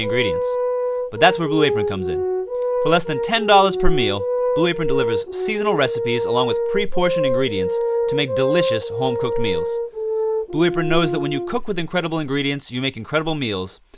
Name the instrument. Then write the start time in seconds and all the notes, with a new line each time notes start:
horn
0.00 B4
1.15 A#4
1.41 G#4
1.93 F#4
2.46 B4
3.05 A#4
3.35 G#4
3.60 F#4
4.15 B4
4.70 A#4
5.26 F#4
5.53 G#4
5.78 A#4
6.92 C5
7.45 A#4
8.26 C5
8.80 A#4
9.93 A4
10.48 F4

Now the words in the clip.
ingredients. But that's where Blue Apron comes in. For less than $10 per meal, Blue Apron delivers seasonal recipes along with pre portioned ingredients to make delicious home cooked meals. Blue Apron knows that when you cook with incredible ingredients, you make incredible meals,